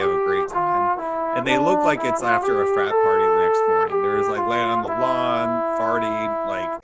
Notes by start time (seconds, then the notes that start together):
0.00 G4
0.53 F4
0.97 E4
1.47 D4
1.96 E4
2.20 F4
2.42 G4
2.90 A4
3.89 G4
4.35 F4
4.87 E4